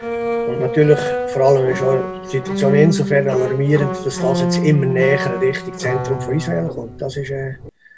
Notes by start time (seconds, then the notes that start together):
0.00 A#3
0.82 B3
1.70 F#3
2.49 G3
3.34 G#3
3.78 F#3
4.18 F3
5.01 F#3
5.85 B2